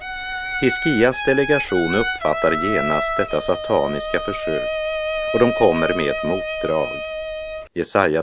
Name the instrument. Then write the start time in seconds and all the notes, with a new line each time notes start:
violin
0.00 F#5
1.11 G#5
1.69 F#5
2.20 E5
3.27 D#5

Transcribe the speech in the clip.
Hiskias delegation uppfattar genast detta sataniska försök och de kommer med ett motdrag. Jesaja